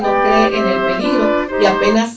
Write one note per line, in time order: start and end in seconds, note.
0.00 0.49 B3
0.00 1.00 G4
0.00 0.51 D5
0.00 0.49 G5
0.51 1.01 C4
0.51 1.01 C5
0.51 0.99 E5
0.99 1.49 D4
0.99 1.49 F4
0.99 1.47 B4
0.99 1.48 D5
1.47 1.97 D#4
1.47 1.97 G4
1.47 1.96 C5
1.47 1.97 C5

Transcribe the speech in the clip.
no cree en el peligro y apenas